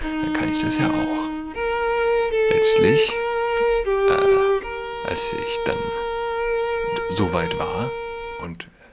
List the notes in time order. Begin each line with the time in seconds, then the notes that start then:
0.01 D#4
1.54 A#4
2.31 A4
3.08 A#4
3.85 G4
4.62 A#4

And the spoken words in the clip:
dann kann ich das ja auch. Letztlich, äh, als ich dann so weit war und